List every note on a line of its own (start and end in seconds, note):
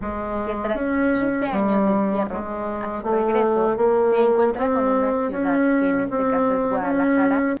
0.01 0.74 G#3
0.74 1.50 C#4
1.52 2.28 G3
2.32 3.03 G#3
3.03 3.76 A3
3.76 4.52 A#3
4.57 5.31 C4
5.31 6.07 C#4
6.10 6.80 C4
6.80 7.56 C#4